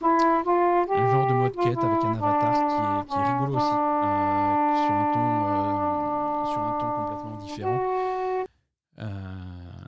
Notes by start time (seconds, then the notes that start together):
0.01 E4
0.43 F4
0.86 G4
1.53 F4
1.72 E4
2.17 D4
3.06 C#4
3.50 D4
7.59 F#4